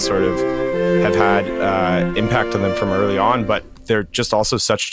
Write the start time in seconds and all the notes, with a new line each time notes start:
0.00 C3 E4 G4 C5
0.71 F3 F4 A4
1.08 G3
1.42 A3 C4 F4
1.79 F3
2.13 A#3 D5
2.86 C4